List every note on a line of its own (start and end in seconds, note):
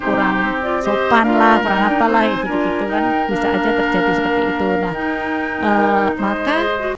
0.00 0.42 C3
0.00 0.61 D#4
0.00 0.82 G4
0.00 0.57 C5
0.42 1.22 C4
0.62 0.82 F4
0.62 0.82 D5
0.82 1.23 G4
0.82 1.22 C5
0.82 1.23 D#5
1.22 1.63 D4
1.22 1.64 F4
1.22 2.05 A#4
1.22 1.64 F5
1.63 1.83 D#4
1.63 2.46 D#4
1.63 2.06 G5
1.86 2.06 D4
2.06 2.47 C4
2.06 2.45 C5
2.06 2.89 G#5
2.45 2.88 D4
2.45 2.85 F4
2.45 6.15 A#4
2.85 3.26 D#4
2.85 3.27 D#4
2.85 3.30 G5
3.27 4.89 A#3
3.27 4.92 D4
3.27 4.93 F5
4.89 5.72 D#4
4.89 6.57 D#4
4.89 6.16 G5
5.74 6.16 D#3
6.17 6.95 G#3
6.17 6.95 C5
6.17 6.95 D#5
6.57 6.77 G#4
6.78 6.95 F#4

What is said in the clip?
kurang sopan lah kurang apa lah gitu-gitu kan. Bisa aja terjadi seperti itu. Nah uh, maka